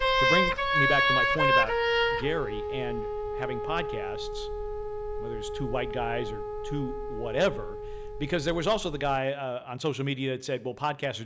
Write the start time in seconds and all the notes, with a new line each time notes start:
0.00 C5
0.57 C#5
1.38 C5
1.67 A#4
2.22 G#4